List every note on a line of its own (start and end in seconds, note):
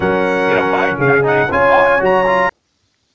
0.00 0.98 F#3
0.00 1.23 C#4
0.00 0.98 A#4
0.00 0.98 F#5
0.98 1.48 C#3
0.98 1.48 G#4
0.98 1.25 F5
1.23 1.48 D#4
1.23 1.52 F#5
1.51 2.01 C#4
1.51 1.99 F4
1.51 2.49 C#5
1.51 2.02 G#5
1.99 2.49 F#3
1.99 2.24 F#4
1.99 2.49 A#5
2.26 2.49 F4